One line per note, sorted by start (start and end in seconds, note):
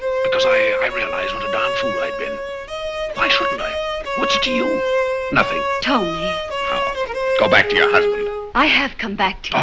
0.00 0.89 C5
0.89 2.67 C#5
2.67 3.12 D#5
3.15 3.58 C#5
3.58 4.03 D#5
4.05 4.45 C#5
4.45 5.34 C5
5.39 5.83 C#5
5.83 6.50 D#5
6.50 6.95 C#5
6.95 7.06 C5
7.07 7.14 A#4
7.14 7.58 C5
7.62 8.51 G#4